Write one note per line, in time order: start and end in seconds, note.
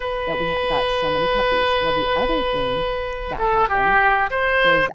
0.00 3.35 B4
3.38 3.68 A4
3.68 4.30 G4
4.30 4.89 C5